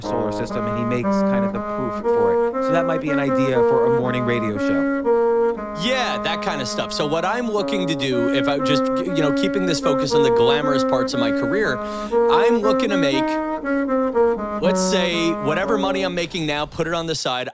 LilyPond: \new Staff \with { instrumentName = "bassoon" } { \time 4/4 \tempo 4 = 119 gis,4 gis4 g4 gis4 | ais4 c'4 cis'8 c'8 ais4 | gis4 cis'4 ais4 gis4~ | gis2. cis4 |
cis'4 c'4 cis'4. c'8 | ais4 c'4 cis'4 gis4 | ais4 c'8 cis'8 dis'4 cis'8 c'8 | ais8 gis8 fis4 gis4 cis4 | }